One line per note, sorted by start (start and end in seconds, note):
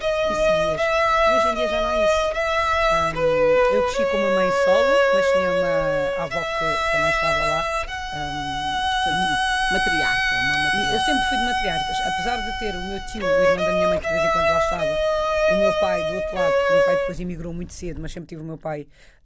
0.00 0.76 D#5
0.76 1.54 E5
1.54 2.34 D#5
2.34 3.13 E5
3.15 3.93 B4
3.93 6.30 C#5
6.30 7.86 E5
7.86 13.19 F#5
13.21 13.58 C#5
13.58 13.97 D#5
14.03 14.78 E5
14.78 16.35 D#5
16.35 17.14 C#5